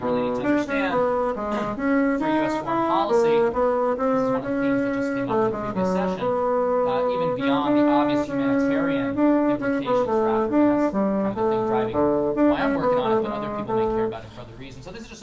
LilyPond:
\new Staff \with { instrumentName = "bassoon" } { \time 4/4 \tempo 4 = 136 b,4 d'8 cis'8 b4 gis4 | cis'4 dis'4 e'4 ais4 | b4 c'4 cis'2 | a8 gis8 fis4 b2~ |
b8. cis'8 d'4. cis'4~ cis'16~ | cis'8. d'4 cis'8 b8 a4 d'16~ | d'8. g4 a4~ a16 d4 | d'8 cis'8 b8 a8 gis4 a4 | }